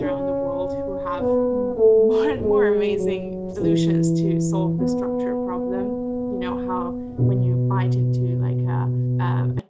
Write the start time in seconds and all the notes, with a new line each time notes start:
0.00 C#4
1.19 B3
1.76 A3
2.41 G#3
2.97 F#3
3.60 E3
4.78 B3
7.18 B2